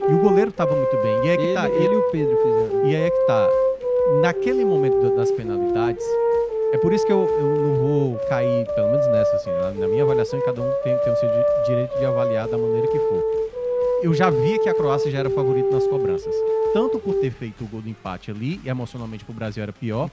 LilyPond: \new Staff \with { instrumentName = "horn" } { \time 4/4 \tempo 4 = 111 g'4 c''2 b'4 | a'4 g'8 c''4. b'4 | g'2 f'4 ais'4 | a'2. cis''4 |
d''4. cis''8 a'4 b'8 cis''8 | d''2 cis''4 a'4~ | a'4 b'4 a'2 | g'2 a'4. g'8 | }